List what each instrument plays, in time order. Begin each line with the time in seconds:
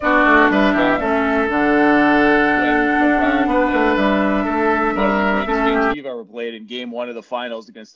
0.00 bassoon B3, clarinet D4, oboe F#4, flute D5
0.25 bassoon A3
0.50 bassoon G3, oboe B4, flute E5
0.73 bassoon E3, oboe G4
0.99 bassoon A3, clarinet C#4, oboe A4
1.47 bassoon D3, clarinet D4, flute F#5
2.98 bassoon D4
3.21 bassoon C#4
3.46 bassoon B3, oboe B4
3.72 bassoon A3
3.96 bassoon G3, flute E5
4.44 bassoon A3, oboe A4
4.95 bassoon G3, oboe A#4
5.45 bassoon A3, clarinet C#4, oboe A4
5.73 oboe G4